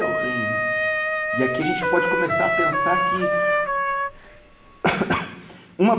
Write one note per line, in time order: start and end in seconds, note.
0.00 1.60 D#5
1.61 1.82 F#5
1.82 2.27 B4
2.28 2.72 E5
2.72 3.18 C#5
3.20 3.66 D5
3.66 4.12 C#5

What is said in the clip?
ao reino. E aqui a gente pode começar a pensar que uma